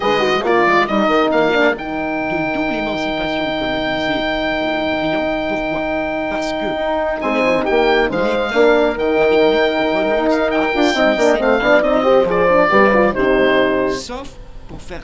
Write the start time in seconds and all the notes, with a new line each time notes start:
0.00 G#3 G#4 B4 D#5
0.19 F#4
0.43 A#3 F4 A#4 D5
0.66 G#3
0.87 G3 D#4 D#5
1.07 D#3
1.31 A#3 F5
1.53 D4
1.75 D#3 D#4 G5
6.76 D#4
7.20 C4 C5 G#5
7.64 A#3 G4 G5
8.09 G#3 C5 F5
8.53 A#3 D4 A#4
8.96 D#3 D#4 G5
10.07 D#4
10.31 F5
10.50 G5
10.73 D4 F4
10.94 C4 D#4 D#5
11.16 A#3 D4
11.38 A3 C4 F5
11.60 B3 D4 D5
11.81 C4 D#4 D#5
12.03 G4 C5
12.24 F3 G#4 D5
12.48 D4
12.69 G3 G4 B4
12.93 F4
13.12 C3 D#4 G4 C5